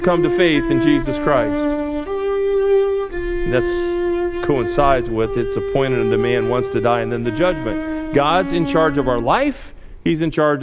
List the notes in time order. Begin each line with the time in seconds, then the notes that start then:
0.00 F4
0.53 E4
1.04 D4
2.06 G4
3.10 F4
5.22 G4
7.23 D#4
8.25 C#4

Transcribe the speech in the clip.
come to faith in Jesus Christ. That's coincides with it's appointed unto man once to die and then the judgment. God's in charge of our life, He's in charge